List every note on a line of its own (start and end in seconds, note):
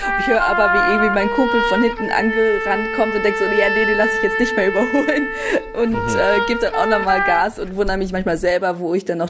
0.00 0.38 G4
0.38 1.17 F4
1.17 1.96 A#4
1.96 5.91 A4
5.92 6.71 A#4
6.71 7.07 A4
7.07 7.46 G4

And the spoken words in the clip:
Ich höre aber, wie irgendwie mein Kumpel von hinten angerannt kommt und denkt so, ja, nee, den lasse ich jetzt nicht mehr überholen und mhm. äh, gibt dann auch nochmal Gas und wundere mich manchmal selber, wo ich dann noch